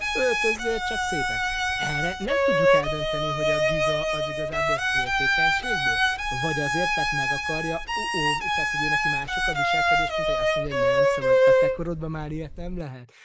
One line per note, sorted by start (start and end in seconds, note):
0.00 0.56 G#5
0.58 2.27 F#5
2.27 2.83 C#5
2.83 4.51 D#5
4.52 4.78 E5
4.78 5.06 F#5
5.06 5.62 G5
5.62 6.18 F#5
6.18 7.86 G#5
7.87 8.40 A#5
8.40 9.24 G#5
9.27 9.55 F#5
9.55 10.09 F5
10.09 10.65 D#5
10.71 11.21 C#5
11.21 11.77 C5